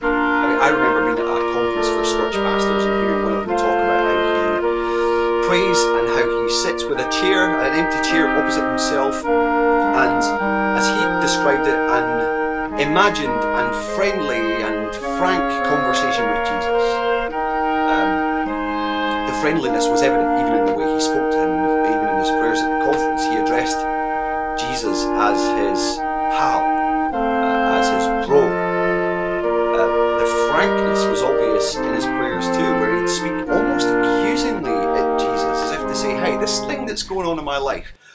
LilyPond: <<
  \new Staff \with { instrumentName = "flute" } { \time 4/4 \tempo 4 = 52 ais'8 c''8 d''4 dis''4 f''8 dis''8 | d''2 ais'4 dis''4 | f''4 g''2 dis''4~ | dis''4 f''2 g''4 |
gis''4 f''4 g''2~ | g''4. gis''4 g''4 f''8~ | f''8 dis''4 d''4 dis''8 d''8 c''8~ | c''4 ais'4 g'4 gis'4 | }
  \new Staff \with { instrumentName = "oboe" } { \time 4/4 f'4 ais'2 c''4 | ais'2 g'2 | ais'2. gis'8 ais'8 | c''4 cis''4. c''8 ais'4 |
c''4 ais'2.~ | ais'2.~ ais'8 c''8~ | c''8 a'4 ais'2 a'16 g'16 | a'4 f'4 dis'2 | }
  \new Staff \with { instrumentName = "clarinet" } { \time 4/4 d'8 dis'8 f'4 g'4 f'4~ | f'2 dis'2 | d'4 dis'2. | gis'2 ais'4 dis'4~ |
dis'4 d'4 dis'2~ | dis'4. f'4 dis'4 c'8~ | c'8 f'2 g'4 dis'8 | c'8 f'16 dis'16 d'4 ais4 gis4 | }
  \new Staff \with { instrumentName = "bassoon" } { \time 4/4 ais4. a8 g4 a4 | ais2 dis'4 c'4 | ais8 gis8 g8 f8 dis4 gis4~ | gis4 cis'8 c'8 ais4 dis'4 |
gis4 ais4 dis2~ | dis8 dis'4 d'4 dis'4 a8~ | a8 f4 ais4 g8 dis8 c8 | f4 ais,4 dis4 c4 | }
>>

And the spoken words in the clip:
I mean, I remember being at a conference for Scotch pastors and hearing one of them talk about how he prays and how he sits with a chair, an empty chair opposite himself, and as he described it, an imagined and friendly and frank conversation with Jesus. Um, the friendliness was evident even in the way he spoke to him, and even in his prayers at the conference. He addressed Jesus as his pal, uh, as his bro. Uh, the frankness was obvious in his prayers too, where he'd speak almost accusingly at Jesus, as if to say, Hey, this thing that's going on in my life,